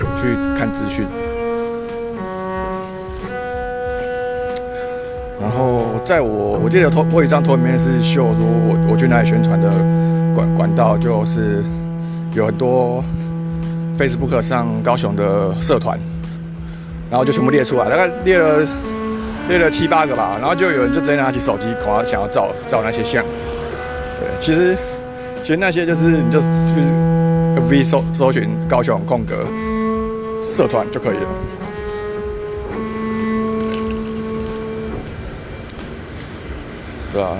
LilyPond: \new Staff \with { instrumentName = "double bass" } { \time 4/4 \tempo 4 = 55 cis'4 ais4 fis4 b4~ | b4 b,4 e2~ | e1~ | e2.~ e8. a16~ |
a16 b8 cis'8 a8 d'4 cis'4 b16~ | b8. ais4 b2 e16~ | e2. a4 | gis8 fis8 gis4 a2 | }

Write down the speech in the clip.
去看资讯。然后在我我记得托我有一张图里面是秀说我我去哪里宣传的管管道，就是有很多。Facebook 上高雄的社团，然后就全部列出来，大概列了列了七八个吧，然后就有人就直接拿起手机，恐怕想要照照那些像。对，其实其实那些就是你就是 FB 搜搜寻高雄空格 社团就可以了。对啊？